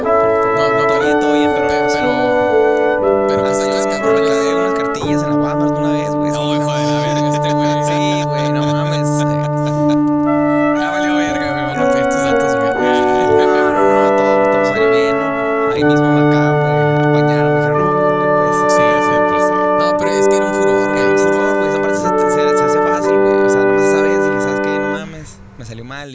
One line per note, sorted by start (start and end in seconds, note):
0.00 1.03 C#4
0.00 1.02 E4
0.00 2.00 A4
0.00 1.00 E5
1.00 3.99 D4
1.00 1.50 D4
1.00 3.00 F#5
1.50 2.00 C#4
2.01 2.48 B3
2.01 4.01 B4
2.48 2.98 A3
3.00 4.00 G3
3.00 5.01 E5
3.99 5.01 A3
3.99 4.99 C#4
3.99 11.76 A4
5.01 9.76 D3
5.01 11.75 D4
5.01 10.25 F#5
9.76 11.26 D4
10.25 10.75 E5
10.75 13.75 F#5
11.26 11.75 C#4
11.75 12.25 B3
11.75 12.75 C#4
11.75 12.74 C#5
12.28 12.78 A#3
12.74 13.26 B3
12.74 14.75 D4
12.74 13.74 F#4
13.26 13.76 A3
13.74 14.74 G3
13.74 14.74 B4
13.74 15.75 E5
14.74 15.74 A3
14.74 15.75 C#4
14.74 20.01 A4
15.76 17.76 D3
15.76 25.01 D4
15.76 17.73 F#5
17.73 19.99 F#3
17.73 19.98 D5
19.99 21.99 G3
19.99 22.02 G4
19.99 22.01 B4
22.02 23.01 F#3
22.02 22.99 A4
22.02 23.03 A4
22.99 25.01 G3
22.99 24.99 G4
22.99 25.04 B4